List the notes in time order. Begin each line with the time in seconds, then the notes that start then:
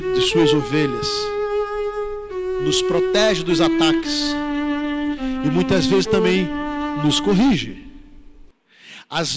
0.00 F#4
0.30 A4
0.58 G#4
2.30 F#4
3.49 E4
4.03 D4
5.17 C4
6.05 A3
6.33 D4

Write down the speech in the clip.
de suas ovelhas, nos protege dos ataques e muitas vezes também nos corrige. Às